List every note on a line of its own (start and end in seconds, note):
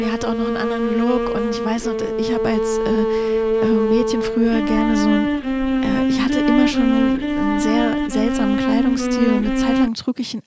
0.00 1.79 A#3
1.83 4.51 A3
4.52 5.41 D4
5.42 6.28 C4
6.28 6.72 D4
6.72 7.17 C4
7.21 8.09 D4
8.09 8.98 C4
8.98 9.42 B3
9.44 9.88 C4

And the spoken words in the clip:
Die hatte auch noch einen anderen Look. Und ich weiß noch, ich habe als äh, äh, Mädchen früher gerne so ein ich hatte immer schon einen sehr seltsamen Kleidungsstil und eine Zeit lang trug ich einen